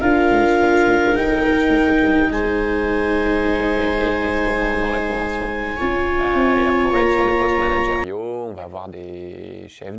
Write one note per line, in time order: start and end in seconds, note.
0.00 1.15 D4
0.00 1.16 F4
0.00 2.31 A#4
0.00 1.15 F5
1.15 2.29 D#4
1.15 5.77 D#4
1.15 2.31 G5
2.29 5.75 G#3
2.29 5.76 C5
2.29 6.92 G#5
5.76 6.34 C#4
5.76 8.04 F4
5.76 8.04 C#5
6.34 6.91 C4
6.92 8.04 A#3
6.92 8.04 A#5